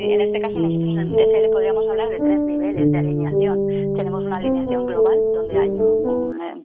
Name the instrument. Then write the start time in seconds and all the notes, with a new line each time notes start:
tuba
0.00 G#3
0.54 E3
1.11 A3
2.18 D4
2.76 D3
3.30 G3
4.42 C4
4.66 B3
4.94 A3
5.52 G3
5.77 A3
6.04 B3